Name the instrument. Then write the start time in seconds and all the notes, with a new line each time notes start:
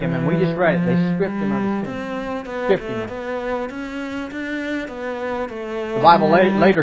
cello
0.00 E3
0.62 F3
1.24 G3
1.85 C4
2.45 B3
2.79 A3
3.08 B3
3.69 C#4
4.31 D4
4.88 B3
5.49 A3
6.11 G3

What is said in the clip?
him, and we just read it. They stripped him of his tunic, stripped him of it. The Bible later